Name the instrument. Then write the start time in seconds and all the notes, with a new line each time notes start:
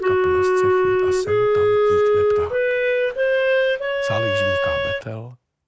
clarinet
0.00 F#4
1.24 G#4
2.49 B4
3.15 C5
3.79 C#5